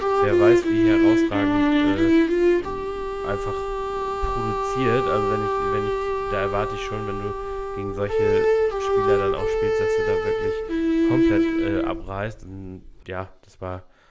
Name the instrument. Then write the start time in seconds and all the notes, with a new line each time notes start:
viola
0.00 G4
0.29 F4
0.63 E4
1.32 D4
1.97 E4
2.28 F4
2.64 G4
8.09 A4
8.70 G4
9.37 A4
10.68 E4